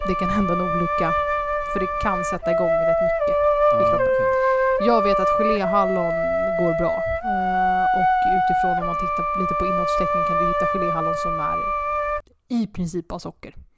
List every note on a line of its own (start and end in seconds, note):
0.00 2.38 D5
2.41 3.19 E5
3.19 3.98 D5
3.98 4.78 C5
4.78 5.58 D5
5.60 7.20 E5
7.20 8.80 F#5
8.80 12.20 D5